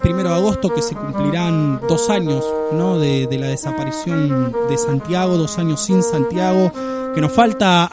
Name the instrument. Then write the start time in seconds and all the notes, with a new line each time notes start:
bassoon
0.00 C4
0.67 A#3
0.94 G#3
1.12 G3
1.37 G#3
1.80 A#3
2.23 D#3
3.62 D#4
4.07 C#4
4.28 C4
4.52 A#3
4.97 G#3
5.87 A#3
6.32 D#4
6.73 C4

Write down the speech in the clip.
primero de agosto, que se cumplirán dos años ¿no? de, la desaparición de Santiago, dos años sin Santiago, que nos falta